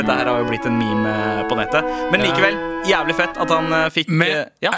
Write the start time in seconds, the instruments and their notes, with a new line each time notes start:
0.00 bassoon D4, clarinet F#4, oboe A4, flute F#5
0.27 oboe B4, flute G#5
0.55 bassoon C#4, clarinet E4, oboe C#5
0.85 bassoon B3
1.11 bassoon A3, flute F#5
1.66 bassoon B3, clarinet D#4, oboe B4
2.20 bassoon E3, clarinet E4, flute G#5
2.79 bassoon E4
3.07 oboe C#5
3.32 bassoon C4, clarinet D#4, oboe D#5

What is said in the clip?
Dette her har jo blitt en meme eh, på nettet. Men likevel, jævlig fett at han eh, fikk Men eh, ja.